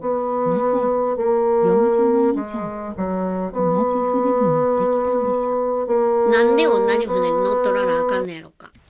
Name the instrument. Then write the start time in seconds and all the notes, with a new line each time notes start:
bassoon
0.00 B3
1.16 A#3
2.35 G#3
2.97 F#3
3.52 B3
5.87 A#3
7.06 B3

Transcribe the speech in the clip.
なぜ 40年以上 同じ船に乗ってきたんでしょうなんで同じ船に乗っ取らなあかんねやろか。